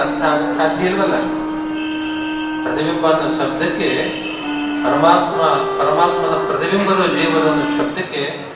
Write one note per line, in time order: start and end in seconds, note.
0.00 0.87 D4
0.87 4.40 D#4
4.40 5.28 D4
5.29 7.06 G4
7.07 7.95 D4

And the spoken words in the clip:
ಅರ್ಥ ಸಾಧ್ಯ ಇಲ್ವಲ್ಲ? ಪ್ರತಿಬಿಂಬ ಅನ್ನೋ ಶಬ್ದಕ್ಕೆ ಪರಮಾತ್ಮ, ಪರಮಾತ್ಮನ ಪ್ರತಿಬಿಂಬದ ಜೀವನವನ್ನು ಶಬ್ದಕ್ಕೆ